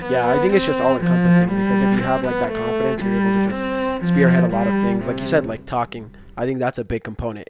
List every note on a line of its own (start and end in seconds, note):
0.00 0.50 B3
0.50 1.00 C4
1.01 1.47 F3
1.47 1.97 G3
2.00 2.24 C4
2.24 2.48 B3
2.48 2.98 A3
3.00 3.50 G3
3.50 4.00 C4
4.01 4.50 F3
4.50 5.00 G3
5.00 5.50 C3